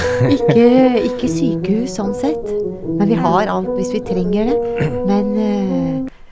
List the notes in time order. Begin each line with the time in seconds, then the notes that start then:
0.00 B3
0.38 A#3
0.81 B3
1.23 E3
1.61 F#3
2.03 B3
2.23 A#3
2.42 G#3
2.62 F#3
2.84 E3
3.26 F#3
3.64 B3
4.06 A#3
4.23 G#3
4.47 A#3
4.87 B3
5.68 C4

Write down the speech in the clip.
Ikke, ikke sykehus sånn sett. Men vi har alt hvis vi trenger det. Men eh,